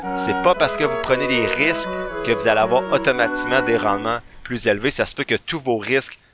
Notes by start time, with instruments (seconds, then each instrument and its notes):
0.00 bassoon F#3, clarinet C#4, oboe A#4, flute F#5
0.52 bassoon G#3, clarinet G#4, oboe B4, flute E5
0.79 bassoon A#3, oboe C#5
1.05 bassoon B3, clarinet F#4, oboe B4, flute D#5
1.32 bassoon A#3
1.57 bassoon G#3, clarinet E4, flute E5
1.82 bassoon F#3, clarinet F#4, flute D#5
2.07 bassoon E3, clarinet G#4, flute C#5
2.58 bassoon F#3, clarinet F#4, oboe A#4
2.84 clarinet E4
3.07 bassoon B2, clarinet D4, oboe F#4, flute B4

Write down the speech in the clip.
C'est pas parce que vous prenez des risques que vous allez avoir automatiquement des rendements plus élevés. Ça se peut que tous vos risques